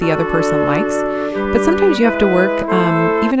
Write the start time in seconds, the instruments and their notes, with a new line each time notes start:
0.00 bassoon D3, horn D4, clarinet F#4, trumpet A4
1.31 bassoon G3, clarinet G4, trumpet B4
1.99 bassoon G#3, horn E4, clarinet B4
2.66 bassoon A3, clarinet A4, trumpet C5